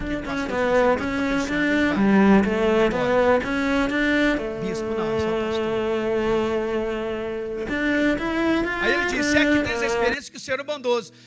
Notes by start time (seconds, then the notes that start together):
0.00 D4
0.25 C#4
0.49 B3
0.98 C#4
1.48 D4
1.95 G3
2.44 A3
2.91 B3
3.43 C#4
3.90 D4
4.37 A3
7.68 D4
8.18 E4
8.64 F4
9.16 D4
9.64 A#3